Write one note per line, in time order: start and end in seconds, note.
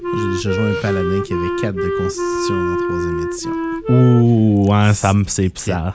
0.00 0.43 F4
0.44 0.84 A#4
0.84 1.26 G4
1.27 1.70 F4
1.74 2.14 G4
2.14 3.39 F4
3.39 3.82 E4
3.82 4.24 A4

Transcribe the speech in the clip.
J'ai déjà joué un paladin qui avait 4 de constitution dans la troisième édition. Ou, ouais, ça me. C'est ça.